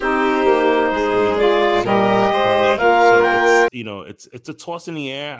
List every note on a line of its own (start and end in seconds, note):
0.00 0.44 C4
0.00 1.38 D#4
0.00 0.91 G4
0.00 1.37 C5
0.44 0.90 A#3
0.91 1.83 G#3
0.91 1.84 G#4
1.37 1.84 F4
1.37 1.83 D5
1.84 2.31 G3
1.84 2.76 G4
1.84 2.30 A#4
1.84 2.77 D#5
2.31 2.77 G#3
2.31 2.78 C5
2.77 3.68 A#3
2.77 3.68 F4
2.77 3.68 A#4
2.77 3.22 F5
3.22 3.68 G5